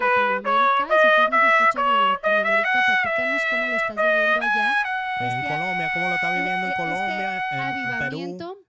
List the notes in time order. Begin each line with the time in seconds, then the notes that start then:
0.00 B4
0.44 C#5
0.89 D#5
1.31 E5
1.76 C#5
2.23 D#5
2.43 E5
2.64 F#5
3.05 E5
3.96 D#5
4.41 G#5
4.84 F#5